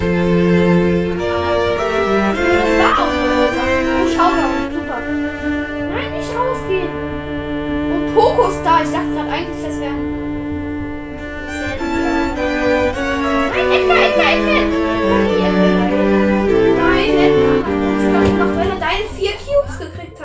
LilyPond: <<
  \new Staff \with { instrumentName = "violin" } { \time 4/4 \tempo 4 = 102 c''2 d''4 e''4 | f''8 a''8 g''2 a''4 | fis''1~ | fis''1~ |
fis''2.~ fis''8 g''8 | a''4 g''4 fis''8 e''8 d''4~ | d''4 cis''4 d''4 b'4 | a'8 b'16 c''16 a'4 g'2 | }
  \new Staff \with { instrumentName = "violin" } { \time 4/4 a'2 ais'2 | c''4 d''4 c''8 ais'8 a'4~ | a'1~ | a'1~ |
a'1~ | a'4 b'4 cis''4 b'4~ | b'4 a'2 g'4~ | g'4 fis'4 d'2 | }
  \new Staff \with { instrumentName = "viola" } { \time 4/4 f'2. g'4 | f'8 e'8 d'4 e'2 | d'1~ | d'1~ |
d'1 | e'4 d'4 cis'4 fis'4 | e'2 d'2 | e'4 d'8 c'8 ais2 | }
  \new Staff \with { instrumentName = "cello" } { \time 4/4 f2 ais4 a8 g8 | a4 b4 c'4 cis'4 | d'2 d2~ | d1~ |
d2. d'4 | cis'4 b4 ais4 b8 a8 | gis4 a8 g8 fis4 g4 | c4 d4 g2 | }
>>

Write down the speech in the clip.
gemerkt, dass da irgendeine Tara war, ne? Ah, nö, das war auch eine Rosa. Oh, Showdown. Super. Nein, nicht rausgehen. Oh, Poco ist da. Ich dachte gerade eigentlich, das wäre eine Sandy, aber. Nein, Edgar, Edgar, Edgar. Edgar die, Edgar die. Nein, Edgar hat uns platt gemacht, weil er deine vier Cubes gekriegt